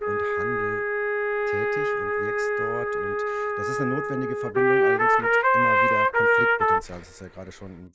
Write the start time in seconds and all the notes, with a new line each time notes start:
0.00 G#4
4.55 G4
4.98 A4
5.22 A#4
5.43 C5
6.14 A#4
6.59 A4